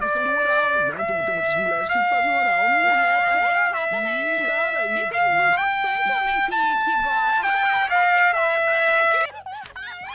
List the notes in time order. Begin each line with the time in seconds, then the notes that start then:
0.00 D5
0.97 E5
1.88 F5
3.73 E5
5.12 F5
5.57 G5
6.51 A5
7.42 G5
7.90 F5
8.33 E5